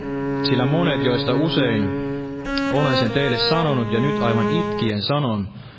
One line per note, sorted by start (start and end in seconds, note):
0.00 2.45 C#3
2.45 2.76 C#4
2.76 3.06 C4
3.06 3.66 A#3
3.66 4.89 G#3